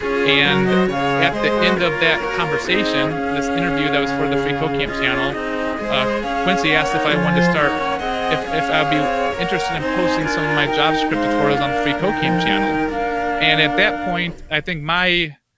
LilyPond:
<<
  \new Staff \with { instrumentName = "flute" } { \time 4/4 \tempo 4 = 135 cis''4. dis''8 f''4 dis''4 | cis''2 dis''4 f''4~ | f''2. dis''8 cis''8 | dis''2 f''4 fis''4 |
gis''4 fis''2 f''4~ | f''4 fis''4 gis''2 | g''4 f''2 g''4~ | g''4 f''2. | }
  \new Staff \with { instrumentName = "violin" } { \time 4/4 gis'4 ais'8 c''8 cis''4 c''4 | ais'2 gis'2~ | gis'1~ | gis'4 c''4 cis''2~ |
cis''8 c''8 cis''4 dis''4 cis''4~ | cis''2 c''4 ais'4~ | ais'4 c''4 ais'2~ | ais'1 | }
  \new Staff \with { instrumentName = "cello" } { \time 4/4 f'4 fis'4 gis'4. fis'8 | f'4 fis'8 f'8 dis'4 cis'4~ | cis'2. f'4 | dis'4 gis'2 cis'8 dis'8 |
f'4 dis'8 cis'8 gis'2~ | gis'4 ais'4 dis'4 f'4 | dis'2 d'4 dis'4~ | dis'4 d'2. | }
  \new Staff \with { instrumentName = "cello" } { \time 4/4 cis'4 fis4 cis4 gis4 | ais2 c'4 cis'4~ | cis'4 cis2 cis'4 | c'4 gis4 cis'4 ais4 |
f4 ais4 c'4 cis'4 | c'4 ais4 c'4 d'4 | dis'4 gis4 ais4 dis8 f8 | g8 dis8 ais2. | }
>>